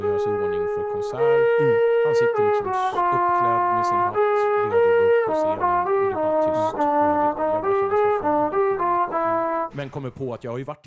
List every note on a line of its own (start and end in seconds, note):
0.00 1.17 G#4
1.17 2.34 A#4
2.34 2.63 G#4
2.64 2.93 F#4
2.95 4.12 F4
4.14 4.71 G#4
4.71 5.27 A#4
5.27 5.57 D#4
5.59 5.85 F4
5.85 6.14 G4
6.14 6.73 D#4
6.76 7.35 D4
7.37 7.62 D#4
7.62 7.90 G4
7.90 8.20 G#4
8.22 8.51 D4
8.52 8.78 G4
8.78 9.07 F4
9.11 9.70 E4